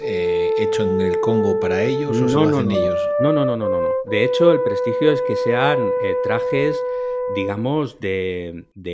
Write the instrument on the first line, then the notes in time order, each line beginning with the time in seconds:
horn
0.00 A4
2.71 D5
3.60 C5
4.06 B4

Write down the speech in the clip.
eh, hecho en el Congo para ellos o no, no, no, ellos. No, no, no, no, no, no. De hecho, el prestigio es que sean eh, trajes, digamos, de,